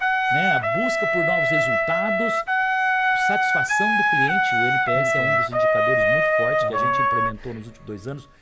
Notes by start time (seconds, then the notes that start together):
0.00 F#5
0.62 E5
2.46 F#5
3.68 G#5
4.28 F#5
4.87 E5
5.52 D#5
6.72 C#5